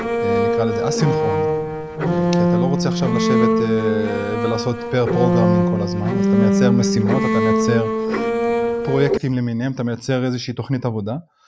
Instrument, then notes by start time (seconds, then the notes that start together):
double bass
0.00 A#3
1.00 D#3
2.04 F3
3.06 A3
4.06 A#3
5.10 F3
6.09 G3
7.12 A3
8.15 A#3